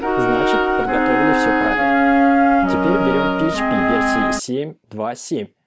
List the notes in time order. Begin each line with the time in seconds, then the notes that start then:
0.00 D#4 F#4 A#4 F#5
0.86 C4 D#4 G#4
1.75 C#4 F5
2.62 F#3 D#5
2.68 A#4
3.52 G#3 C4 G#4